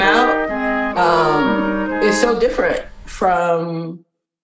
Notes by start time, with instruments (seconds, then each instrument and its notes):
0.00 bassoon D#3, clarinet D#4, oboe G4, flute D#5
0.47 bassoon G#3, clarinet C4, oboe G#4
0.93 clarinet F4, oboe A#4, flute C#5
1.40 bassoon G3, clarinet D#4
1.86 bassoon G#3, oboe G#4, flute C5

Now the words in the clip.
out um, is so different from